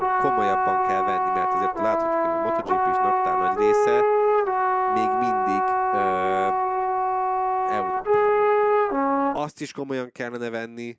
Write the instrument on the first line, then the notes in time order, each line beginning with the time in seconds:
trombone
0.00 F#4
1.75 E4
2.68 F#4
3.56 G#4
4.46 F#4
8.05 G#4
8.90 C#4